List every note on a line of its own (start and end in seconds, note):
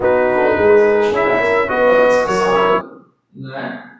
0.00 0.56 B3
0.00 1.13 D#4
0.00 0.55 F#4
0.00 1.15 B4
0.56 1.11 G#3
0.56 1.39 G#4
1.11 1.68 C#4
1.11 1.68 E4
1.11 1.69 E5
1.39 1.68 A#4
1.68 2.27 B3
1.68 2.53 F#4
1.68 2.24 B4
1.68 2.26 D#5
2.24 2.81 F#3
2.24 2.81 A#4
2.24 2.81 C#5
2.54 2.81 E4